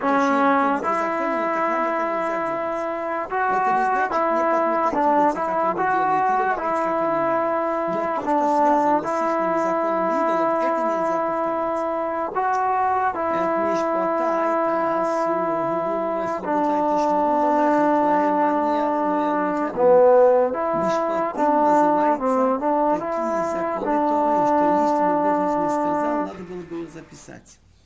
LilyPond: \new Staff \with { instrumentName = "trombone" } { \time 4/4 \tempo 4 = 73 cis'4 e'2. | fis'4 e'4 d'8 e'8 fis'4 | e'2 d'4 e'4~ | e'2. fis'4 |
e'1 | d'1 | b4 e'4 d'4 c'8 d'8 | e'4 d'2. | }